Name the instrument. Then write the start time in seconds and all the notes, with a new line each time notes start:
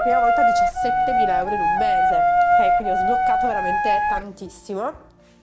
flute
0.00 F5
0.73 F#5
1.44 G#5
1.76 F#5
2.11 F5
2.81 F#5
3.49 G#5